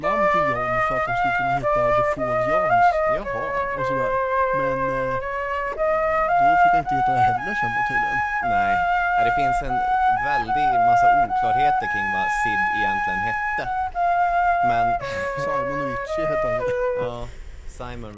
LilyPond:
\new Staff \with { instrumentName = "flute" } { \time 4/4 \tempo 4 = 112 d''4 dis''4 f''4 d''4 | dis''4 f''8 dis''8 cis''4 c''4~ | c''4.~ c''16 cis''4 dis''4 f''16~ | f''8. fis''4 gis''2 f''16~ |
f''2 fis''4 gis''8 fis''8 | f''4 fis''4 gis''2~ | gis''4. fis''8 f''2 | cis''2 dis''4 b'4 | }